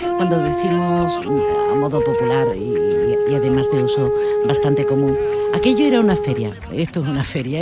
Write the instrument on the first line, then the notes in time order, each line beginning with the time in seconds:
horn
0.01 F4
1.25 G#4
1.92 A#4
2.56 G#4